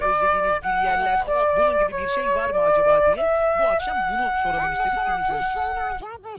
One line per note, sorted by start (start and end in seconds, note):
0.00 0.61 D5
0.62 1.25 F#5
1.26 1.89 D5
1.91 2.52 C#5
2.52 3.15 D5
3.16 3.79 E5
3.79 6.00 F#5